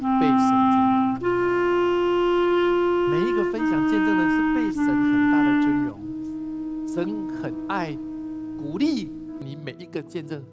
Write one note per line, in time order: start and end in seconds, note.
0.00 1.18 C4
1.20 3.55 F4
3.55 4.72 D#4
4.73 5.90 D4
5.90 9.42 D#4